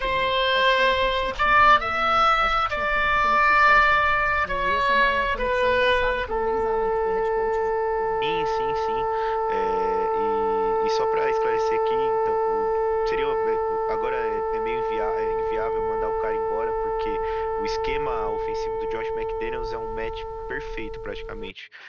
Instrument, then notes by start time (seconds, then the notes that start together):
oboe
0.00 C5
1.38 D5
1.80 E5
2.70 D5
4.48 C#5
5.38 B4
6.28 A4